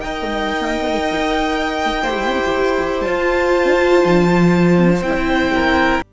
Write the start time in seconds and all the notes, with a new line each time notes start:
0.00 D#4 A#4 D#5 G5
2.03 E4 G4 C5
3.00 F4 A5
4.04 F3
5.01 C4 E4 G5
5.53 A#4